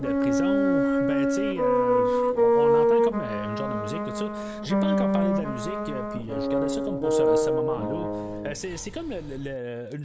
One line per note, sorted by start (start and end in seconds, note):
0.00 1.55 C#4
1.55 2.33 B3
2.35 3.10 A#3
3.10 4.66 G#3
4.68 5.42 G3
5.42 6.19 G#3
6.27 7.00 C#3
7.00 7.76 D#3
7.76 8.54 G#2